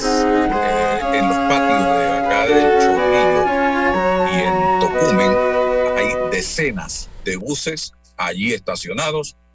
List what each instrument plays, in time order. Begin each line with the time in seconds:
0.00 bassoon C4, cello D#4, violin G#4, flute F#5
0.48 bassoon G#3, cello G#4, violin C5
0.99 bassoon C#4, violin C#5, flute F5
2.24 violin B4
2.46 bassoon D4, cello F#4, violin A4, flute F#5
2.72 bassoon C#4
2.93 bassoon B3, violin D5, flute G#5
3.44 bassoon C#4, cello F4, violin C#5
3.92 bassoon F#3, cello F#4, flute A#5
4.17 flute A5
4.31 flute G#5
4.43 flute A#5
4.90 bassoon B3, violin B4, flute D#5